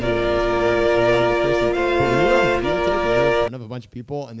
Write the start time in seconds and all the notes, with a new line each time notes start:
0.00 A#3 F4 A#4 D5
1.72 A3 C5 F5
2.60 A#3 A#4 D5